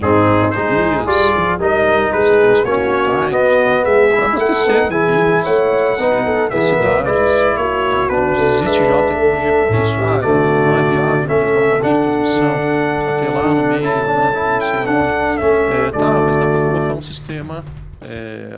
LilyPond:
<<
  \new Staff \with { instrumentName = "trumpet" } { \time 4/4 \tempo 4 = 113 gis'4 c''4 d''4 dis''4 | b'4 cis''4~ cis''16 dis''4 e''8.~ | e''16 fis''4 gis''4 fis''4.~ fis''16~ | fis''16 e''4 d''4 cis''4 b'8.~ |
b'16 e''2. d''8.~ | d''4~ d''16 e''4 fis''4.~ fis''16~ | fis''2 a''4. g''8 | fis''4 e''4 d''2 | }
  \new Staff \with { instrumentName = "horn" } { \time 4/4 dis'4 gis'2 ais'4 | gis'4 fis'2~ fis'16 gis'8.~ | gis'16 a'4 gis'4 cis''4 b'8 a'16~ | a'16 gis'8 ais'8 b'4 fis'4.~ fis'16~ |
fis'16 b'4 a'4. g'8 fis'8.~ | fis'4~ fis'16 a'2~ a'8.~ | a'1~ | a'4. g'8 fis'2 | }
  \new Staff \with { instrumentName = "trombone" } { \time 4/4 c'4 dis'4 f'4 dis'4~ | dis'4 cis'4~ cis'16 b4. e'16~ | e'8. dis'8 e'2 dis'8.~ | dis'16 b4 e'2 d'8.~ |
d'2~ d'16 cis'4 a8.~ | a4~ a16 cis'4 d'4.~ d'16~ | d'2 e'8 d'8 e'4 | d'4 cis'4 a2 | }
  \new Staff \with { instrumentName = "tuba" } { \time 4/4 gis,4 gis4 g8 f8 g4 | gis4 ais4~ ais16 b4 gis8.~ | gis16 a8 b8 e4 a4 b8.~ | b16 e8 fis8 gis4 ais4 b8 a16~ |
a16 gis4 a4 a,4 d8.~ | d4~ d16 a4 d'4 d8.~ | d4~ d16 d'8. cis'2 | d'4 a4 d2 | }
>>